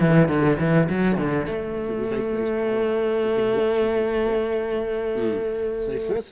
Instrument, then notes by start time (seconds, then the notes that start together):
cello
0.00 E3
0.28 D3
0.59 E3
0.89 F#3
1.17 D3
1.45 A3